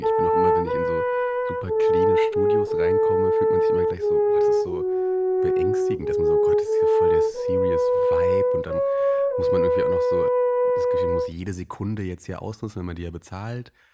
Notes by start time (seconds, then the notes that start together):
0.01 A4
0.65 B4
1.66 A4
2.32 G#4
2.67 A4
3.98 G#4
4.67 F#4
6.00 G#4
6.65 A4
7.34 B4
8.67 C#5
9.31 B4